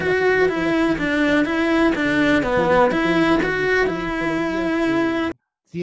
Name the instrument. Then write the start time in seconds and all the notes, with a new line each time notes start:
cello
0.00 F#4
0.48 E4
0.98 D4
1.45 E4
1.95 D4
2.42 B3
2.91 E4
3.42 F#4
3.86 E4